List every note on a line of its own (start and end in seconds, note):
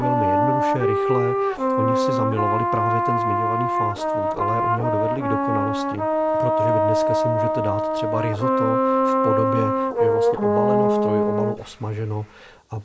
0.00 0.79 D4
0.79 1.57 G4
1.57 2.35 C4
2.35 3.95 F4
3.96 4.36 D#4
4.38 4.78 F4
4.81 5.18 D#4
5.18 5.97 C#4
5.97 8.37 D#4
8.37 9.94 C4
9.94 10.34 A#3
10.37 11.57 G#3